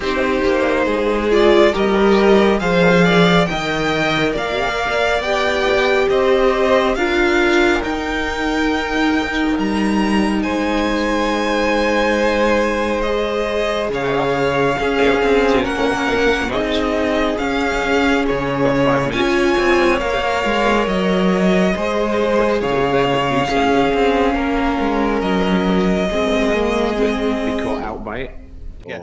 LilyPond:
<<
  \new Staff \with { instrumentName = "violin" } { \time 4/4 \tempo 4 = 69 c''4. d''8 dis''4 f''4 | g''4 f''4 g''4 dis''4 | f''4 g''2 ais''4 | gis''2. dis''4 |
f''2 fis''4 dis''4 | f''4 cis''4 gis''4 f''4 | dis''2 f''2~ | f''4 dis''2. | }
  \new Staff \with { instrumentName = "violin" } { \time 4/4 g'4 gis'4 ais'4 c''8 d''8 | dis''4 d''2 c''4 | ais'1 | c''1 |
cis''4 gis'4 ais'4 gis'4~ | gis'2 cis''2~ | cis''4 c''4 cis''4 gis'4 | ais'2 gis'2 | }
  \new Staff \with { instrumentName = "viola" } { \time 4/4 dis'4. f'8 g'4 gis'4 | ais'2 g'2 | f'4 dis'2.~ | dis'2. gis'4~ |
gis'4 cis'2 dis'4 | cis'2 f'4 ais'4~ | ais'4 gis'2 cis'4~ | cis'2 c'8 ais8 c'4 | }
  \new Staff \with { instrumentName = "cello" } { \time 4/4 c'8 ais8 gis4 g4 f4 | dis4 ais4 b4 c'4 | d'4 dis'2 g4 | gis1 |
cis4 cis'8 c'8 ais4 c'4 | cis'4 cis4 cis'8 c'8 ais8 gis8 | fis4 gis4 cis4 cis'8 c'8 | ais8 gis8 fis4 gis2 | }
>>